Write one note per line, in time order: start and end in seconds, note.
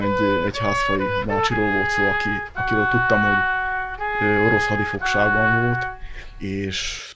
0.00 0.50 B4
0.53 0.99 C#5
0.99 1.24 B4
1.28 1.49 A4
1.49 2.49 G#4
2.55 3.98 F#4
3.98 4.97 G#4
5.00 5.99 F#4